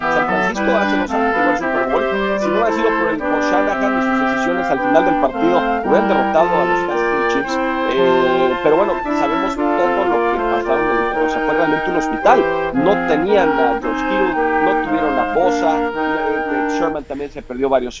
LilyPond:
<<
  \new Staff \with { instrumentName = "flute" } { \time 4/4 \tempo 4 = 113 e''4 g''4 f''4 e''4 | d''4 c''4 d''4 e''4~ | e''8 f''8 g''4 f''4 g''4 | a''4 g''2 a''8 g''8 |
a''2 f''2 | g''1 | f''4 g''4 gis''4 g''4 | f''2 g''2 | }
  \new Staff \with { instrumentName = "oboe" } { \time 4/4 g'8 a'8 b'4 a'4 g'8 c''8~ | c''8 b'8 a'4 g'2~ | g'2 c''4 ais'4 | a'4 d''4 c''2~ |
c''4 e''4 a'4 d''8 c''8 | d''4 ais'2 c''4 | gis'4 ais'4 c''4 g'4 | c''4 ais'2. | }
  \new Staff \with { instrumentName = "clarinet" } { \time 4/4 b4 e'8 d'8 c'8 d'8 e'16 f'16 g'8~ | g'8 f'8 e'4 d'4 c'4~ | c'4 d'4 c'4 e'4 | f'2 e'4 f'4~ |
f'4 e'4 f'2~ | f'4 dis'2 g'4 | c'4 cis'4 dis'2~ | dis'4 d'4 dis'4 d'4 | }
  \new Staff \with { instrumentName = "bassoon" } { \time 4/4 e8 fis8 g4 a8 b8 c'4 | g4 a4 b4 c'4~ | c'4 b4 a4 g4 | f4 ais4 c'4 f4 |
f'8 e'8 d'8 cis'8 d'8 c'8 ais8 a8 | ais4 dis4 dis'4 e4 | f4 ais4 c'4 ais4 | gis4 ais4 dis2 | }
>>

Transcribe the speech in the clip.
San Francisco hace dos años llegó al Super Bowl, si no hubiera sido por el por Shanahan y sus decisiones al final del partido, hubieran derrotado a los Kansas City Chiefs, eh, pero bueno, sabemos todo lo que pasaron, o sea, fue realmente un hospital. No tenían a George Kittle, no tuvieron a Bosa, eh, Sherman también se perdió varios